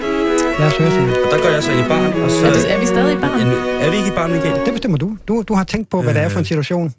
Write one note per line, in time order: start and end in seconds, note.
0.00 0.26 C#4
0.00 0.57 E4
0.00 0.51 G#4
0.00 1.06 E5
0.26 0.53 B3
0.51 0.81 A#3
0.51 1.60 F#4
0.51 0.78 C#5
0.81 1.08 F#3
0.81 1.08 A#4
1.08 1.34 B3
1.08 1.58 B4
1.08 1.61 D#5
1.34 1.61 A3
1.58 1.88 G#3
1.58 2.11 B3
1.58 1.84 E4
1.58 1.88 E5
1.85 2.14 F#3
1.85 2.11 F#4
1.85 2.13 D#5
2.11 2.66 E3
2.11 2.64 E4
2.11 2.66 G#4
2.11 3.19 C#5
2.66 3.19 F#3
2.66 3.19 A#3
2.66 4.78 F#4
3.19 4.26 B3
3.19 4.25 D#5
4.25 4.80 A#3
4.25 4.81 C#4
4.25 4.78 C#5